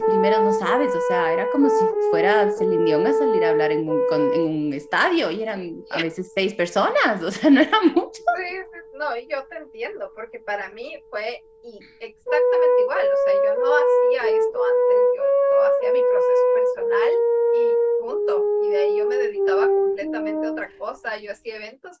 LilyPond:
\new Staff \with { instrumentName = "horn" } { \time 4/4 \tempo 4 = 93 a'4 b'4. a'8 gis'4 | a'2 b'4 a'4~ | a'1~ | a'1~ |
a'2. b'4 | cis''4 b'4 a'8 b'4 cis''8~ | cis''8 b'4. ais'2 | gis'2 g'4 dis'4 | }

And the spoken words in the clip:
primeros, no sabes, o sea, era como si fuera Celine Dion a salir a hablar en un, en un estadio y eran a veces seis personas, o sea, no era mucho. no, yo te entiendo, porque para mí fue exactamente igual, o sea, yo no hacía esto antes, yo hacía mi proceso personal y punto, y de ahí yo me dedicaba completamente a otra cosa, yo hacía eventos,